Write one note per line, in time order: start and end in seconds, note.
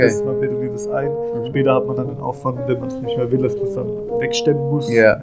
0.00 1.00 G#3
1.01 1.52 A#3
1.52 2.02 G#3
2.03 2.54 C#3
2.55 2.80 C#4
2.80 3.03 C4
3.03 3.29 A#3
3.31 3.56 G#3
3.56 3.81 G3
3.81 4.07 G#3
4.08 5.08 A#3